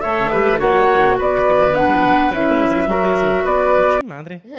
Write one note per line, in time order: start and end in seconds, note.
0.00 0.60 A3
0.00 0.31 A4
0.00 0.30 C#5
0.00 0.57 E5
0.30 0.57 G4
0.30 0.59 B4
0.57 1.17 A#3
0.57 1.71 F#4
0.57 1.16 C#5
0.57 1.17 F#5
1.17 2.32 B3
1.17 2.89 B4
1.17 1.75 D5
1.75 2.32 D4
1.75 2.32 F#5
2.32 2.87 C#4
2.32 2.86 E4
2.32 3.46 E5
2.86 3.44 F#3
2.86 4.01 F#4
2.86 3.44 A#4
3.44 4.01 B3
3.44 4.01 B4
3.44 4.01 D5